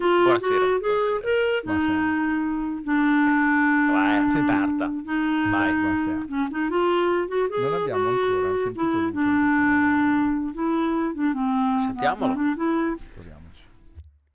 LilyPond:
\new Staff \with { instrumentName = "clarinet" } { \time 4/4 \tempo 4 = 148 f'4 fis'4 gis'4 ais'4 | dis'2. d'4~ | d'1~ | d'8 dis'2. cis'8 |
dis'8 f'4. fis'8 gis'4 fis'8~ | fis'4. e'4 d'4.~ | d'2 e'4. d'8 | c'4. b8 c'8 d'8 e'4 | }